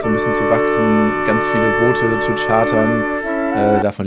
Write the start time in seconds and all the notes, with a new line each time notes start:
0.00 D3 F#4 A4 D5
2.61 D4
3.22 C#4 E4 E5
3.51 F#5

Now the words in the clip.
so ein bisschen zu wachsen, ganz viele Boote zu chartern. Äh, davon